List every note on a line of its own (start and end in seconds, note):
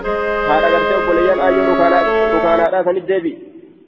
0.00 1.36 G#3
0.00 1.98 G#4
0.00 1.33 C5
0.00 1.35 D#5
1.33 2.02 C#4
1.33 2.64 C#5
1.33 2.66 E5
2.00 2.66 A3
2.00 2.66 A4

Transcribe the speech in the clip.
haadha gartee obboleeyyan ayyoo rukaanaadhaa sanit deebi